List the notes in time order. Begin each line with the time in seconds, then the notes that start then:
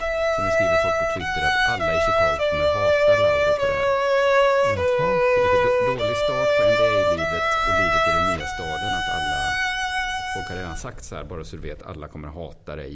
0.00 E5
1.19 F#5
1.79 E5
2.38 D5
3.58 C#5
4.76 B4
5.98 D5
7.17 E5
8.39 F#5